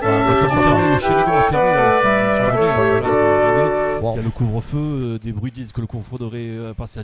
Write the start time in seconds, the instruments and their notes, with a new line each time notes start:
0.00 bassoon C#4, clarinet A4, oboe E5, flute A5
0.25 clarinet G4
0.49 bassoon D4, clarinet F#4, oboe D5
0.77 oboe C5
1.00 bassoon E4, clarinet G4, oboe B4, flute G5
1.25 clarinet A4, oboe C#5
1.51 bassoon B3, clarinet B4, oboe D5, flute F#5
1.75 bassoon A3
2.02 bassoon G3, flute E5
2.52 bassoon A3, clarinet A4, oboe C#5
2.77 clarinet G4
3.01 bassoon D3, clarinet F#4, oboe A4, flute D5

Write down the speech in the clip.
Moi, je le Chéridon a fermé là, alors qu'il se Ah tournait, ouais, donc là c'est arrivé. Il y a le couvre-feu, euh, des bruits disent que le couvre-feu devrait passer à